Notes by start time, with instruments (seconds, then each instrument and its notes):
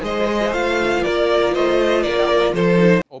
0.00 cello G#3, viola G#4, violin C5 D#5
0.51 cello A3, viola F4, violin F5
1.02 cello A#3, violin A#4 D5
1.54 cello A3, violin C5 D#5
2.02 cello A#3, violin A#4 D5
2.53 cello F3, violin A4 C5
2.77 viola D#4